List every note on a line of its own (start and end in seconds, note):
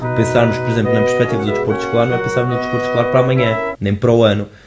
0.00 0.83 B2
0.00 0.81 D#4
0.00 2.07 F#4
0.00 0.83 B4
0.81 1.23 B3
0.81 1.26 B3
0.81 1.35 D#5
1.26 1.46 A#3
1.26 1.46 C#4
1.38 1.46 F#5
1.46 1.66 G#3
1.46 1.67 B3
1.46 1.67 E5
1.66 2.07 A#3
1.66 2.09 C#4
1.66 2.48 F#5
2.07 2.50 F#3
2.07 3.34 F#4
2.07 2.49 A#4
2.48 3.34 B3
2.48 3.53 B4
2.48 3.31 D#5
3.35 3.75 C#4
3.35 3.75 E4
3.35 3.75 E5
3.53 3.73 A#4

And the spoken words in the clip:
pensarmos, por exemplo, na perspectiva do desporto escolar, não é pensarmos no desporto escolar para amanhã, nem para o ano